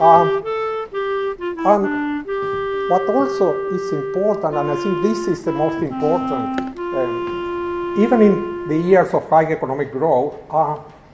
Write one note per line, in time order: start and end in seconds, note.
0.00 0.42 G4
0.42 0.87 A4
0.91 1.36 G4
1.38 1.54 F4
1.54 1.77 E4
1.80 2.25 D4
2.25 4.49 G4
4.49 5.40 F4
5.43 5.87 E4
5.87 6.74 C4
6.74 9.00 F4